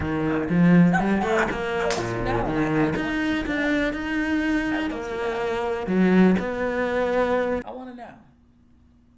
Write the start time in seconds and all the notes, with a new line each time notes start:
0.00 D#3
0.49 F3
0.99 G3
1.22 A3
1.50 A#3
1.97 A#2
2.45 D#3
2.96 D#4
3.46 D4
3.93 D#4
4.90 A#3
5.87 F#3
6.39 B3